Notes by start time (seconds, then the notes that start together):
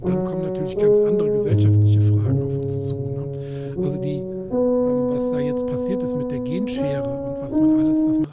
0.03 F#3
0.75 G#3
1.49 G#2
2.26 C#3
3.75 F#3
4.50 B3
6.75 C#4
7.51 D#4